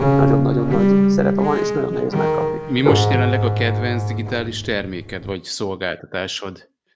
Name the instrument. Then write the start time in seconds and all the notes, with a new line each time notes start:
double bass
0.00 C#3
0.71 G3
1.43 G#3
2.14 D#3
2.88 G#2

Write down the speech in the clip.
nagyon-nagyon nagy szerepe van, és nagyon nehéz megkapni. Mi most jelenleg a kedvenc digitális terméked vagy szolgáltatásod?